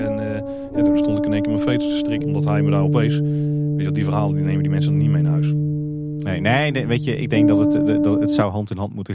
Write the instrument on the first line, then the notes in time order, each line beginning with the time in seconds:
tuba
0.00 C#4
0.74 D4
2.18 D3
7.33 D4